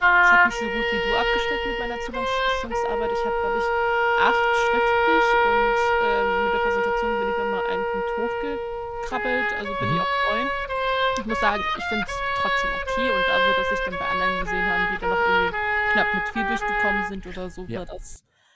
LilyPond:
\new Staff \with { instrumentName = "oboe" } { \time 4/4 \tempo 4 = 112 f'4 ais'2. | c''4 ais'2.~ | ais'1~ | ais'1~ |
ais'4 gis'4 cis''2 | c''4 cis''8 dis''8 f''8 cis''4. | c''2 cis''4 gis'4 | ais'4 gis'4. g'8 gis'4 | }